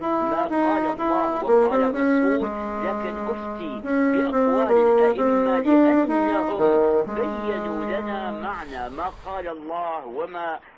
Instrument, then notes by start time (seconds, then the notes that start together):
bassoon
0.00 E4
0.49 D#4
0.97 E4
1.46 A#3
1.70 C4
1.92 C#4
2.40 G#3
3.82 C#4
4.31 C4
4.67 A#3
5.16 C4
5.64 D4
6.07 D#4
6.57 D#3
7.06 G#3